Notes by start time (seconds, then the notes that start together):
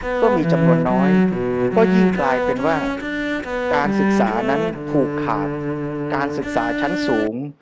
0.02 B3
0.43 E3
0.89 F#3
1.31 B2
1.71 F#3
2.15 B3
2.56 C#4
3.01 D4
3.44 B3
3.83 G3
4.30 A3
4.74 D3
6.42 D4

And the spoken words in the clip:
ก็มีจำนวนน้อยก็ยิ่งกลายเป็นว่าการศึกษานั้นผูกขาดการศึกษาชั้นสูง